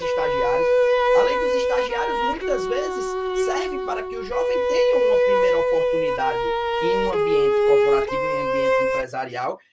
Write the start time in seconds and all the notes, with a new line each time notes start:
0.00 B4
1.89 A#4
2.41 F#4
4.30 B4
6.18 A#4
7.13 G#4
8.07 C5